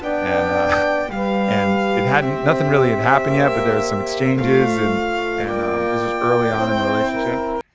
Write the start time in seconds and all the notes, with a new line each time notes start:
0.00 B3 D4 D5 G5
1.08 G3 G4 F5
1.15 B4
2.18 C4 C5 E5
3.29 A#3
4.37 A3 F4 F5
5.46 A#3 D5 G5
6.55 C4 E4 C5
7.12 A#4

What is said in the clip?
and uh, and it hadn't nothing really had happened yet, but there was some exchanges, and and um, this was early on in the relationship,